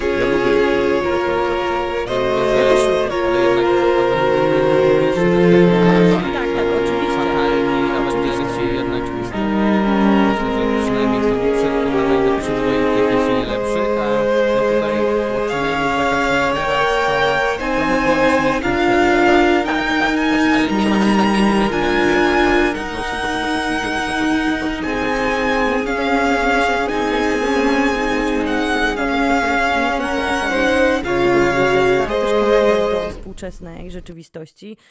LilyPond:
<<
  \new Staff \with { instrumentName = "violin" } { \time 4/4 \tempo 4 = 58 cis''2 dis''4 cis''8 c''8~ | c''2 ais'2~ | ais'4 dis''2.~ | dis''2. f''4 |
g''4 gis''4 f''4 g''8 gis''8 | ais''4 gis''4 fis''2 | gis''4 f''4 gis''4. fis''8 | f''4 fis''4 f''4 dis''4 | }
  \new Staff \with { instrumentName = "violin" } { \time 4/4 gis'4 ais'4 c''4 ais'4~ | ais'4 a'4 f'2~ | f'4 ais'4. gis'4 g'8 | gis'4 c''2 cis''4~ |
cis''4 c''4 ais'2~ | ais'1 | gis'1~ | gis'4 ais'8 c''8 cis''4 c''4 | }
  \new Staff \with { instrumentName = "viola" } { \time 4/4 f'2 fis'4 f'4 | fis'4 f'8 dis'8 cis'2~ | cis'4 dis'8 cis'8 c'4 cis'4 | dis'4 gis'2. |
ais'4 dis'4 f'4 dis'4~ | dis'4 f'4 dis'2~ | dis'4 cis'4 dis'8 cis'8 dis'4 | cis'4. dis'8 f'8 fis'8 gis'4 | }
  \new Staff \with { instrumentName = "cello" } { \time 4/4 cis'4 ais4 a4 ais4 | dis4 f4 ais2 | ais,4 g4 gis4 ais4 | c'4 gis2 cis'4 |
ais4 c'4 d'4 dis'4 | g4 d'4 dis'2 | c'4 cis'4 c'2 | cis'2 cis4 gis4 | }
>>